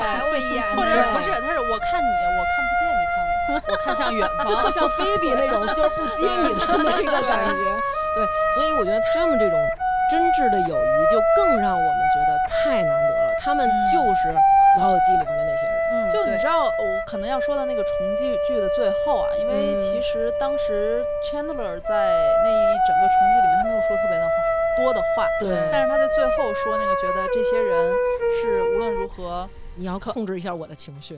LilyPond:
\new Staff \with { instrumentName = "flute" } { \time 4/4 \tempo 4 = 66 dis''2 f''2 | dis''2.~ dis''8. cis''16~ | cis''8. dis''4 e''4 fis''4 dis''16~ | dis''16 e''8 fis''4 e''4 fis''4 g''16~ |
g''16 fis''8 e''2 d''4~ d''16~ | d''1 | e''4 fis''4 e''2 | dis''4 cis''4 b'4 ais'4 | }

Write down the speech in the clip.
白我一眼，或者不是？他是我看你，我看不见你看我？我看向远方，就特像菲比那种，就是不接你的那个感觉。对，所以我觉得他们这种真挚的友谊，就更让我们觉得太难得了。他们嗯就是《老友记》里边的那些人。嗯，就你知道，我可能要说到那个重聚剧的最后啊，因为嗯其实当时 Chandler 在那一整个重聚里面，他没有说特别的话 多的话，对但是他在最后说那个，觉得这些人是无论如何，你要控制一下我的情绪。